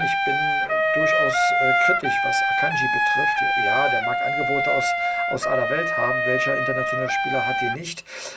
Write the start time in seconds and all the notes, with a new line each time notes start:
0.00 G5
0.68 D#5
1.33 F5
2.03 G5
2.70 G#5
3.36 G5
4.02 F5
5.41 D#5
7.07 G5